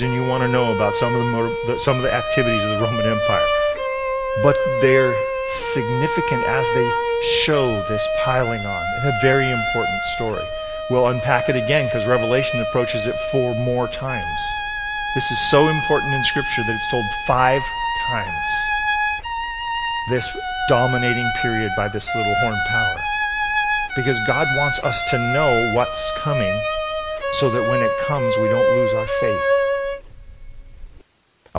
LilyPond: \new Staff \with { instrumentName = "violin" } { \time 4/4 \tempo 4 = 64 ais'2 dis''4 d''4 | c''2 ais'2 | dis''4 f''2 dis''4~ | dis''2. gis''4~ |
gis''2~ gis''8 ais''4 gis''8~ | gis''8 ais''4 fis''2 f''8 | fis''8 gis''4 fis''4 f''4 dis''8~ | dis''4 cis''4 c''4 cis''4 | }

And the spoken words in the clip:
than you want to know about some of the, some of the activities of the Roman Empire but they're significant as they show this piling on in a very important story. We'll unpack it again because Revelation approaches it four more times. This is so important in Scripture that it's told five times. This dominating period by this little horn power. Because God wants us to know what's coming so that when it comes, we don't lose our faith. I